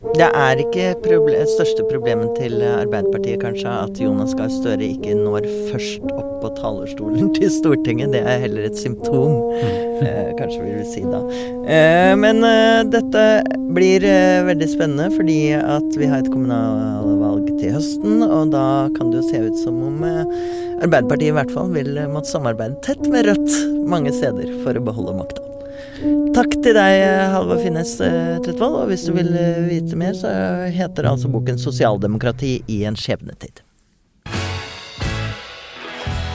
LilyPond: \new Staff \with { instrumentName = "tuba" } { \time 4/4 \tempo 4 = 60 ais4 a4 ais8 gis8 g4 | c'4 gis4 cis'4 dis'4 | gis4 ais2 b4 | c'2 d'4 dis'4 |
c'4 d'4 dis'4 e'4 | f'4 b4 cis'4 d'4 | b4 cis'4 d'4 gis8 ais8 | b4 e4 fis4 b,4 | }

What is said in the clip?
Det er ikke proble største problemet til Arbeiderpartiet kanskje at Jonas Gahr Støre ikke når først opp på talerstolen til Stortinget. Det er heller et symptom, mm. eh, kanskje vil vi si da. Eh, men eh, dette blir eh, veldig spennende fordi at vi har et kommunalvalg til høsten. Og da kan det jo se ut som om eh, Arbeiderpartiet i hvert fall vil måtte samarbeide tett med Rødt mange steder for å beholde makta. Takk til deg, Halvor Finnes eh, Tretvold. Og hvis du vil eh, vite mer, så heter altså boken 'Sosialdemokrati i en skjebnetid'.